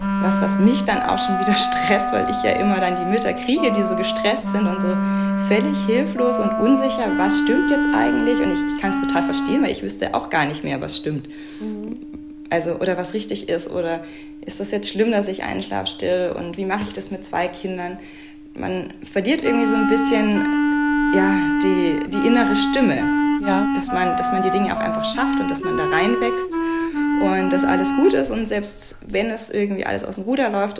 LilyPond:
\new Staff \with { instrumentName = "clarinet" } { \time 4/4 \tempo 4 = 68 g4 b2. | a4 g2 a4 | d'2 cis'4 d'4~ | d'1~ |
d'1~ | d'2 cis'4 d'4~ | d'4 cis'4 d'8 cis'8 b4 | a8 cis'8 fis'4 e'8 d'8 cis'4 | }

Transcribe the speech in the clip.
was, was mich dann auch schon wieder stresst, weil ich ja immer dann die Mütter kriege, die so gestresst sind und so völlig hilflos und unsicher, was stimmt jetzt eigentlich? Und ich, ich kann es total verstehen, weil ich wüsste auch gar nicht mehr, was stimmt. Mhm. Also, oder was richtig ist, oder ist das jetzt schlimm, dass ich einschlafe still und wie mache ich das mit zwei Kindern? Man verliert irgendwie so ein bisschen, ja, die, die innere Stimme. Ja. Dass man, dass man die Dinge auch einfach schafft und dass man da reinwächst und dass alles gut ist und selbst wenn es irgendwie alles aus dem Ruder läuft